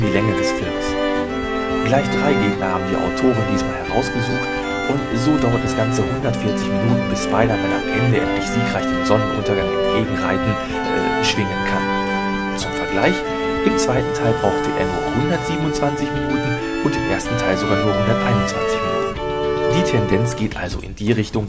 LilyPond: <<
  \new Staff \with { instrumentName = "violin" } { \time 4/4 \tempo 4 = 94 c''4 d''4 e''4 f''4 | e''2 g''4~ g''16 f''8 e''16~ | e''4.~ e''16 d''2 g''16~ | g''8. f''4 e''4 d''4 e''16~ |
e''8. fis''4 g''2 fis''16~ | fis''8. e''4 fis''2~ fis''16~ | fis''4. g''8 a''4 g''8 fis''8 | e''2 d''2 | }
  \new Staff \with { instrumentName = "violin" } { \time 4/4 g'1~ | g'1~ | g'1~ | g'1~ |
g'8. a'4 b'2 a'16~ | a'1~ | a'2. d''4~ | d''4 cis''4 a'2 | }
  \new Staff \with { instrumentName = "viola" } { \time 4/4 e'4 d'4 c'4 b4 | c'2 d'2~ | d'16 c'4. b4. c'8 d'16~ | d'16 c'8 d'8 b8 c'4 g4 c'16~ |
c'4.~ c'16 d'2~ d'16~ | d'8. cis'4 d'2~ d'16~ | d'2 e'4 d'4 | b'4 a'8 g'8 fis'2 | }
  \new Staff \with { instrumentName = "cello" } { \time 4/4 c'4 b4 a4 g4 | c'2 b4.~ b16 c'16~ | c'8. c16 c'16 c8 g4. a8 b16~ | b16 a8 b8 g8 c'4 b4 c'16~ |
c'8. a4 g2 d'16~ | d'8. a4 d2~ d16~ | d4 d'4 cis'4 b8 a8 | g4 a4 d2 | }
>>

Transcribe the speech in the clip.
die Länge des Filmes. Gleich drei Gegner haben die Autoren diesmal herausgesucht und so dauert das Ganze 140 Minuten, bis Spider-Man am Ende endlich siegreich dem Sonnenuntergang entgegenreiten, äh, schwingen kann. Zum Vergleich, im zweiten Teil brauchte er nur 127 Minuten und im ersten Teil sogar nur 121 Minuten. Die Tendenz geht also in die Richtung,